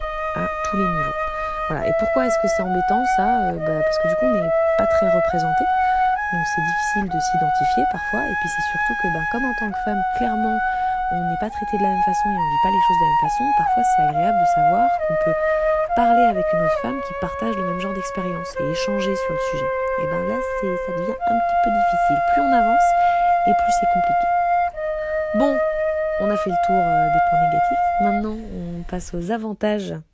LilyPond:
\new Staff \with { instrumentName = "flute" } { \time 4/4 \tempo 4 = 68 dis''2 e''4 fis''4 | dis''4 e''4 fis''4 gis''4 | fis''4 gis''2 fis''4~ | fis''4 gis''4 ais''4 gis''8 fis''8 |
f''4 dis''4 f''8 dis''8 cis''4~ | cis''4 c''2. | f''1 | dis''2 f''2 | }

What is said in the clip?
à tous les niveaux. Voilà. Et pourquoi est-ce que c'est embêtant ça? Parce que du coup, on n'est très représenté. Donc c'est difficile de s'identifier parfois. Et puis c'est surtout que ben, comme en tant que femme, clairement, on n'est pas traité de la même façon et on vit pas les choses de la même façon, parfois c'est agréable de savoir qu'on peut parler avec une autre femme qui partage le même genre d'expérience et échanger sur le sujet. Et ben là, c'est ça devient un petit peu difficile. Plus on avance et plus c'est compliqué. Bon, on a fait le tour euh, des points négatifs. Maintenant, on passe aux avantages